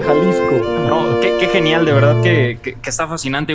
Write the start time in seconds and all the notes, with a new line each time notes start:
0.00 A3 C4 F4 C5
0.62 A#3 D5
1.88 A#2 A3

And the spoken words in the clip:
Jalisco. No, qué, genial, de verdad que, que, está fascinante,